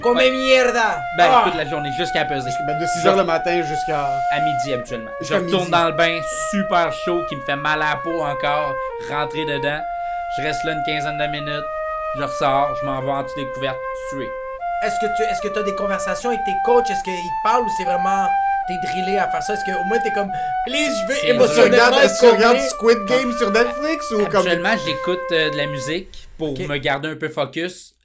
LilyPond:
\new Staff \with { instrumentName = "flute" } { \time 4/4 \tempo 4 = 74 dis''4 f''4 fis''4 f''4 | fis''4 f''8. dis''16 cis''4 dis''4~ | dis''4 cis''4 c''4 ais'4 | f''2 dis''4 d''4 |
c''2 f''4 d''4 | g''4 a''4 g''4 fis''4 | g''4 fis''8 e''8 d''4 e''4 | d''2 c''2 | }